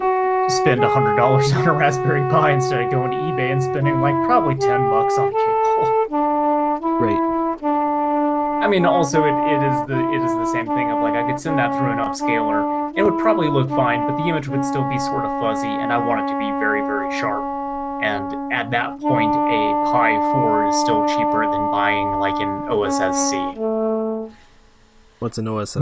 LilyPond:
\new Staff \with { instrumentName = "saxophone" } { \time 4/4 \tempo 4 = 79 fis'4 gis'4 fis'2~ | fis'4 e'4 g'4 a'4 | d'4 e'4 d'4. cis'8 | d'4 e'4 d'4 cis'4 |
d'4 e'4 d'4 cis'4~ | cis'1~ | cis'4 d'2.~ | d'2 cis'4 a4 | }